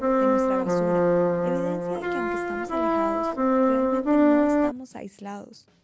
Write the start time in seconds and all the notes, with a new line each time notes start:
0.00 C4
0.65 F3
2.00 F4
2.68 E4
3.35 C4
4.04 D4